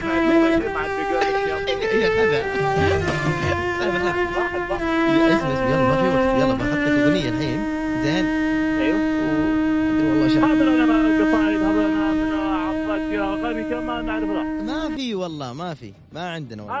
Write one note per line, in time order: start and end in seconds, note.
0.01 0.61 E4
0.61 1.81 G4
1.81 2.40 A4
2.40 3.00 G4
3.01 4.79 F4
4.79 5.39 E4
5.40 6.60 C4
6.60 7.20 D4
7.21 14.97 D#4